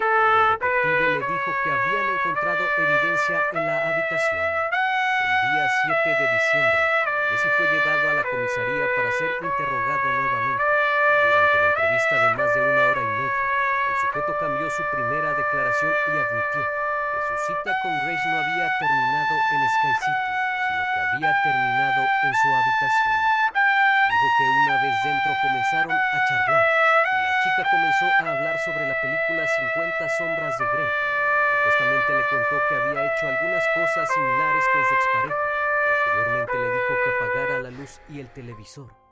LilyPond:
\new Staff \with { instrumentName = "trumpet" } { \time 4/4 \tempo 4 = 51 a'8 b'8 cis''4 d''4 e''4 | fis''4 e''4 d''4 b'4 | cis''4 d''4 e''8 d''8 cis''4 | d''2. fis''4 |
a''4 fis''4 g''4 a''4 | g''8 ais''8 g''4 fis''8 e''8 fis''8 g''8 | e''2 d''2 | e''4 c''4 d''4 b'4 | }